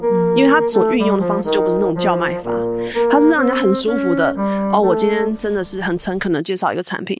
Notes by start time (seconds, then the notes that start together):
0.00 A#3
0.71 A3
0.99 G3
1.18 F3
1.43 D#3
1.95 F3
2.42 A#2
2.93 A#3
3.35 C4
3.86 C#4
4.35 G3
4.81 A3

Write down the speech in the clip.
嗯，因为他所运用的方式就不是那种叫卖法，他是让人家很舒服的。哦，我今天真的是很诚恳的介绍一个产品。